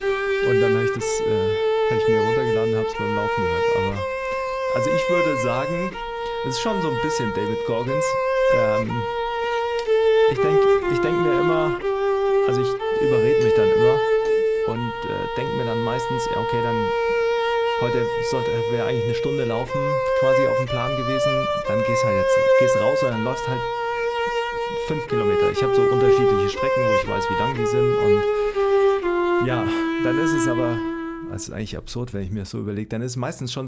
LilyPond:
\new Staff \with { instrumentName = "violin" } { \time 4/4 \tempo 4 = 61 g'4 a'2 ais'4 | c''2 ais'2 | c''4 ais'4 a'8 g'8 f'4 | g'4 a'2 ais'4~ |
ais'1 | c''4 d''4 c''4. ais'8~ | ais'4. gis'8 g'4 c''8 ais'8 | gis'4 g'8 f'8 e'2 | }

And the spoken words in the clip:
Und dann habe ich das, äh, habe ich mir runtergeladen, habe es beim Laufen gehört. Aber also ich würde sagen, es ist schon so ein bisschen David Goggins. Ähm, ich denke ich denk mir immer, also ich überrede mich dann immer und äh, denke mir dann meistens, ja okay, dann heute sollte wäre eigentlich eine Stunde laufen quasi auf dem Plan gewesen, dann gehst halt jetzt, gehst raus und dann läufst halt fünf Kilometer. Ich habe so unterschiedliche Strecken, wo ich weiß, wie lang die sind und ja, dann ist es aber, das ist eigentlich absurd, wenn ich mir das so überlege, dann ist es meistens schon